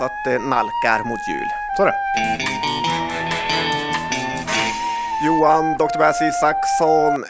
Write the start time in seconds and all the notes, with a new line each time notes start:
0.00 G#5
0.35 A#5
1.03 G#5
1.69 G5
2.41 A#5
3.07 A5
4.45 A#5
5.11 A5
5.44 G5
5.80 F5
6.49 G5
6.84 F5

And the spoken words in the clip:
att det nalkar mot jul. Så är det. Johan, Dr. Bassi Isaksson